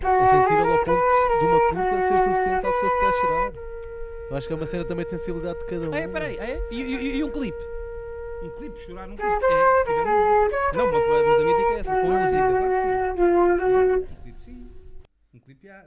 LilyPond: \new Staff \with { instrumentName = "flute" } { \time 4/4 \tempo 4 = 137 fis'4 gis'8 ais'8 b'4 ais'4 | fis'2 b'2 | ais'1~ | ais'1~ |
ais'1~ | ais'4 gis'8 c''4 ais'8 gis'4 | cis''8 b'8 ais'2 fis'4~ | fis'2 f'4 fis'4 | }